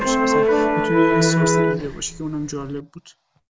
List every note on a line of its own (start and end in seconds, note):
0.00 0.90 A3
0.00 0.45 C4
0.00 1.36 A4
0.00 0.44 C5
0.46 0.88 D4
0.46 1.79 B4
0.88 1.78 E3
0.88 1.77 E4
1.36 1.81 G#4